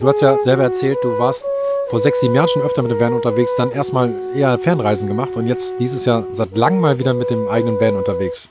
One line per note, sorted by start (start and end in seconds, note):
0.00 0.46 G#4
0.46 0.90 F#4
0.90 1.37 B4
1.40 1.87 C#5
1.87 2.79 B4
2.79 3.26 A#4
3.26 3.72 B4
3.72 6.51 F#4
6.52 6.98 A#4
6.99 8.38 B4